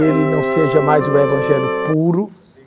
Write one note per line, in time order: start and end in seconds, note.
0.00 1.94 C4
0.00 0.99 C4
0.00 0.97 G4
0.00 0.98 E5
0.99 1.94 F#3
0.99 1.94 A4
0.99 1.94 D5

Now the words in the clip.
ele não seja mais o evangelho puro,